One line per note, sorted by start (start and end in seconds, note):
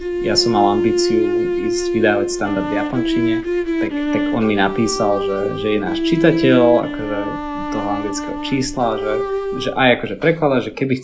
0.00 2.43 F4
2.43 2.92 D4
2.94 3.43 E4
3.44 3.66 F4
3.66 3.90 E4
3.90 4.39 D4
4.41 5.86 G4
5.86 6.82 E4
6.82 8.77 D4
8.80 9.77 G4